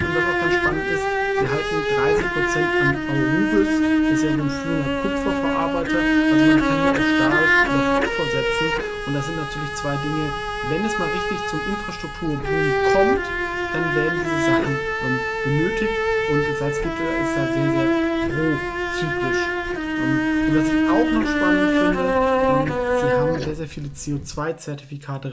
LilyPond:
\new Staff \with { instrumentName = "cello" } { \time 4/4 \tempo 4 = 82 f'4 g'4 gis'4 f'4 | dis'2 cis'2 | dis'4 cis'8 dis'8 f'8 cis'8 ais'4 | gis'1~ |
gis'4 g'4 f'4. e'8 | a'2. e'4~ | e'4 f'2 dis'4~ | dis'4 d'4 c'4 b4 | }